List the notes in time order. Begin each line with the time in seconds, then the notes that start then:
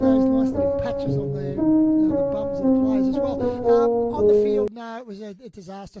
0.00 C4
0.54 C#4
1.06 C#3
1.57 D#4
2.09 C#4
2.62 C4
3.13 C#4
3.40 B3
3.63 A#3
4.17 G#3